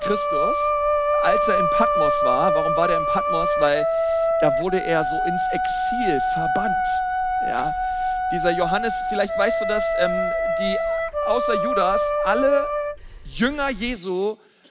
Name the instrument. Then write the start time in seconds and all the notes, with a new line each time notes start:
flute
0.00 D5
3.71 E5
4.64 F#5
9.26 E5
11.12 D5